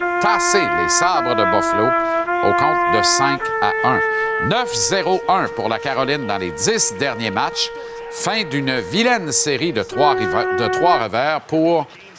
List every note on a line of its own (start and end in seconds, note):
0.00 1.13 F4
1.14 2.26 E4
2.26 3.39 F4
3.40 4.53 A4
4.53 9.91 A#4
9.91 11.02 F#4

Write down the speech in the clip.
tassé les sabres de Buffalo au compte de 5 à 1. 9-0-1 pour la Caroline dans les 10 derniers matchs. Fin d'une vilaine série de trois, revers pour